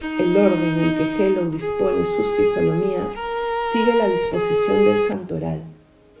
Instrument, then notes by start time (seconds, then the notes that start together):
violin
0.01 D#4
1.59 G#4
3.15 A#4
4.33 G#4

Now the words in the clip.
el orden en que Hello dispone sus fisonomías sigue la disposición del santoral.